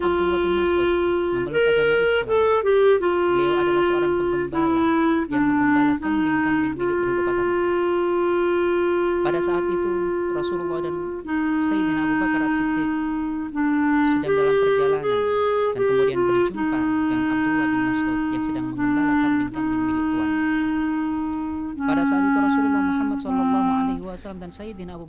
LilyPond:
\new Staff \with { instrumentName = "clarinet" } { \time 4/4 \tempo 4 = 80 f'2 ais'4 a'8 g'8 | f'2 e'4 d'4 | dis'4 f'2.~ | f'2. dis'4~ |
dis'2 d'4 g'4 | gis'4 g'8 f'8 dis'2~ | dis'4 d'4 dis'2~ | dis'4 cis'2 c'4 | }